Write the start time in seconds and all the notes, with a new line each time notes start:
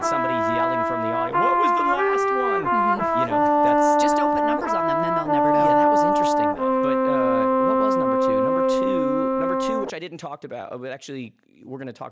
0.01 E4
1.32 F4
1.98 G4
2.64 F4
2.98 E4
3.29 D4
4.65 E4
5.25 D4
6.57 C4